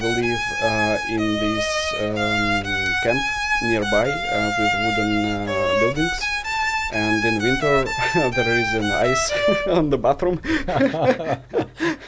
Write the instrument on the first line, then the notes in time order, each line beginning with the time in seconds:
violin
0.00 F#5
0.22 G#5
1.17 D#5
2.16 F5
2.63 F#5
3.08 G#5
3.81 F#5
4.04 F5
5.46 C#5
5.96 F#5
6.20 G#5
6.44 A5
6.92 G#5
7.39 F#5
7.61 E5
7.85 A5
8.31 G5
8.81 F#5
9.03 E5
9.29 D5